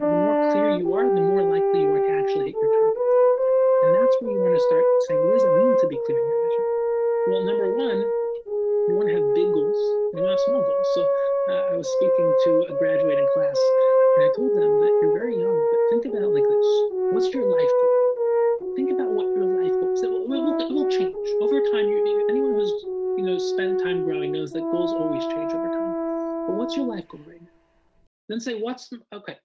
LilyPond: \new Staff \with { instrumentName = "horn" } { \time 4/4 \tempo 4 = 71 d'4 g'2 a'8 b'8 | c''4 b'4 c''4 ais'4~ | ais'2 gis'2 | cis''2 c''4 cis''4 |
c''4 gis'4 ais'4 gis'4 | fis'8 b'4 ais'8 fis'2 | e'8 fis'8 gis'2 fis'4~ | fis'4 e'2. | }